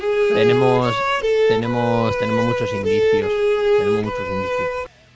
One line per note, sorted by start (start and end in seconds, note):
0.00 0.81 G#4
0.81 1.21 C#5
1.21 1.61 A4
1.63 2.83 B4
2.83 3.22 A4
3.22 4.03 G#4
4.04 4.85 B4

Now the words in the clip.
Tenemos, tenemos, tenemos muchos indicios. Tenemos muchos indicios.